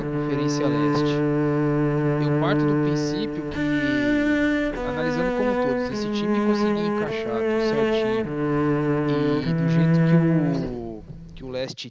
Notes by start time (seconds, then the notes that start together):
0.00 D3
3.55 D4
4.75 B3
5.90 G#3
7.07 A3
8.25 D3
9.44 E3